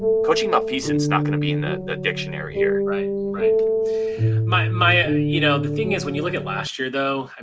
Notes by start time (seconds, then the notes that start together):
0.00 A3
0.84 D3
1.65 F#3
2.54 G3
3.37 A3
4.18 A2
5.05 D3
5.83 F#3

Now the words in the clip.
coaching malfeasance not going to be in the, the dictionary here. Right, right. My my, you know, the thing is when you look at last year though, I